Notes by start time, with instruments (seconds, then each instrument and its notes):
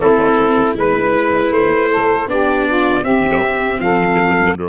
0.00 tuba A3, viola C4, saxophone E4, trumpet A4
0.74 tuba G#3, viola E4, saxophone B4, trumpet B4
1.50 tuba A3, trumpet C5
1.90 saxophone A4
2.27 tuba B3, viola D4, saxophone G4, trumpet D5
2.67 saxophone F4
3.02 tuba C4, viola C4, saxophone G4, trumpet E5
3.79 tuba F3, saxophone A4, trumpet F5